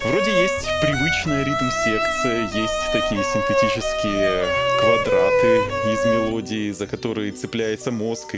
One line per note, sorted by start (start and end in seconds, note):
0.00 0.63 C#5
0.63 0.92 D#5
0.92 1.23 F#5
1.26 2.51 E5
2.51 3.14 D#5
3.15 3.78 C#5
3.80 4.42 D#5
4.42 5.04 C#5
5.04 5.68 B4
5.69 6.32 C#5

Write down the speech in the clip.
Вроде есть привычная ритм-секция, есть такие синтетические квадраты из мелодии, за которые цепляется мозг и